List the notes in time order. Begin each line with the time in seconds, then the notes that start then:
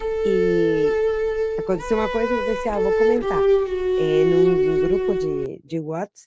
0.00 A4
1.79 B4
2.74 A4
3.21 G4
3.66 F#4